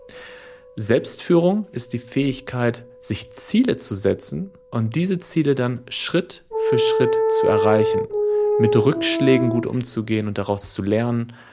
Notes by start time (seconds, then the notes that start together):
0.00 B4
6.51 A4
8.10 G#4
8.90 E4